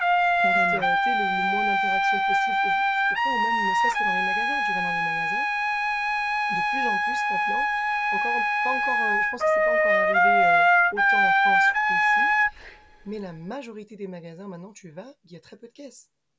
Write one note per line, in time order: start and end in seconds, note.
0.00 0.78 F5
0.81 3.15 G5
3.15 3.93 A#5
3.94 9.39 G#5
9.40 10.13 D#5
10.13 10.91 F5
10.96 11.73 G5
11.73 12.51 G#5